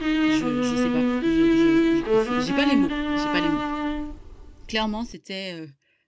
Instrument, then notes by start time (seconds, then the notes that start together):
viola
0.00 D#4
0.40 B3
1.22 E4
2.05 A3
2.25 B3
2.46 C#4
2.88 D4